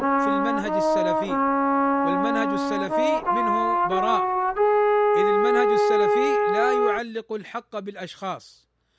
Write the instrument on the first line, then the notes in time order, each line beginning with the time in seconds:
trombone
0.00 C#4
0.65 D#4
1.27 C#4
2.89 D#4
3.25 F4
3.90 F#4
4.55 G#4